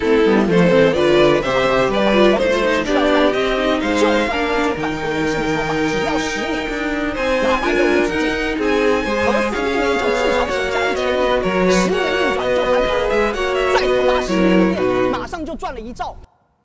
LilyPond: <<
  \new Staff \with { instrumentName = "violin" } { \time 4/4 \tempo 4 = 126 a'4 c''4 d''4 e''4 | d''4 c''4 d''4 dis''4 | f''2 g''2~ | g''2. gis''4~ |
gis''4 fis''4 gis''2 | f''2 fis''8 f''8 dis''4 | cis''4 fis''4 dis''4. e''8 | fis''8 e''8 dis''4 cis''4 b'4 | }
  \new Staff \with { instrumentName = "violin" } { \time 4/4 e'4 a'4 b'4 c''4 | b'4 c''4 g'2 | c''4 ais'2.~ | ais'2. c''4 |
ais'2 gis'4 c''4 | cis''2.~ cis''8 b'8 | ais'8 b'8 cis''4 b'2 | cis''4 b'4 ais'4 fis'4 | }
  \new Staff \with { instrumentName = "viola" } { \time 4/4 c'8 b8 a8 c'8 f'4 g'4~ | g'8 f'8 dis'16 f'16 dis'8 d'4 c'8 dis'8~ | dis'4 d'4 dis'2~ | dis'1 |
f'4 dis'2 gis'4~ | gis'2 fis'2~ | fis'2. gis'4 | fis'2 e'4 dis'4 | }
  \new Staff \with { instrumentName = "cello" } { \time 4/4 a8 g8 f8 e8 d4 c4 | g4 a4 b4 c'4 | gis4 ais4 dis2~ | dis4 dis'4 d'4 c'4 |
d'4 dis'4 c'4 gis4 | cis'4 b4 ais4 b4 | fis4 ais4 b4 ais8 gis8 | ais4 b4 fis4 b,4 | }
>>